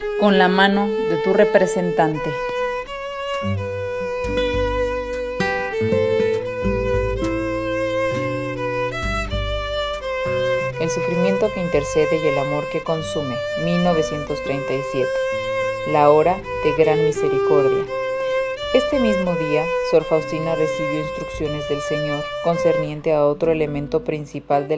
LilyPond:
\new Staff \with { instrumentName = "violin" } { \time 4/4 \tempo 4 = 84 gis'4 a'2 b'4 | cis''4 b'2. | a'4 b'4 c''2 | b'8 e''8 d''4 c''4 b'4 |
c''2 d''2 | c''2. b'8 a'8 | g'4 c''4 d''8 c''8 b'4 | c''2 d''4. c''8 | }